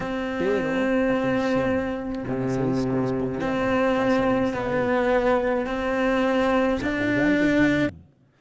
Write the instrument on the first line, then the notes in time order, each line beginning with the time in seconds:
cello
0.00 C4
2.27 C3
3.40 C4
4.53 B3
5.66 C4
6.82 D4